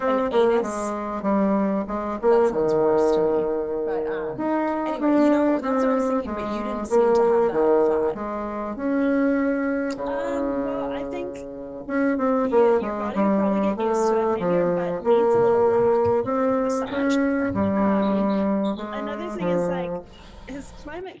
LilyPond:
\new Staff \with { instrumentName = "bassoon" } { \time 4/4 \tempo 4 = 96 c'8 ais8 gis4 g4 gis8 ais8 | dis2. dis'4 | d'4 c'4 gis4 ais4 | dis4 gis4 cis'2 |
cis2. cis'8 c'8 | ais8 gis8 g4 a4 f4 | ais2 c'4 cis'4 | g2 gis4 f4 | }